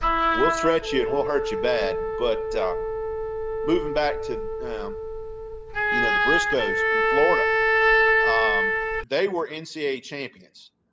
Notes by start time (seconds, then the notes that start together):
0.01 E4
0.81 A4
5.73 G#4
6.58 A4